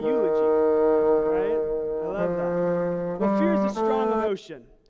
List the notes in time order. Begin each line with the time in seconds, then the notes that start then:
0.00 D#3
2.16 F3
3.19 G3
3.74 A3